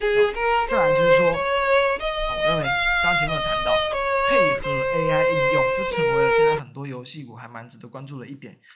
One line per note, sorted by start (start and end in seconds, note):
0.01 0.34 G#4
0.34 0.67 A#4
0.68 1.33 C5
1.33 1.99 C#5
1.99 2.63 D#5
2.63 3.27 F5
3.27 3.92 D#5
3.92 4.58 C#5
4.62 5.91 C5
5.91 6.57 A#4